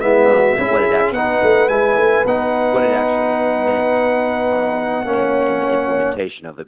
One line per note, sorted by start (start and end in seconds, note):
0.00 0.57 G#3
0.00 0.57 B3
0.00 0.29 E4
0.00 1.12 E5
0.30 0.58 F#4
0.58 1.11 C#4
0.58 1.14 E4
0.58 1.14 G#4
1.11 1.39 B3
1.11 1.69 D#4
1.11 5.07 B4
1.11 1.68 F#5
1.42 1.68 A3
1.68 1.96 G#3
1.68 2.25 E4
1.68 2.24 G#5
1.96 2.24 A3
2.25 5.05 B3
2.25 5.05 D#4
2.25 6.17 F#5
5.05 6.17 A#3
5.05 6.17 C#4
5.05 6.17 C#5